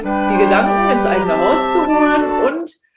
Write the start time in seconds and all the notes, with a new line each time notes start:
0.00 G3 D4 B4 G5
0.32 C5
0.65 G4 D5
0.94 B4
1.11 A#5
1.25 C4 E5 A5
1.88 D4 F#4 D5
2.19 A4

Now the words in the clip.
die Gedanken ins eigene Haus zu holen und